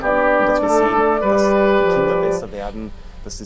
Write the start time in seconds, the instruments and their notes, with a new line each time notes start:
0.00 bassoon B3, horn D4, oboe G4, flute D5
0.61 bassoon A3, oboe A4
1.21 bassoon G3, horn G4, oboe B4
1.84 bassoon F3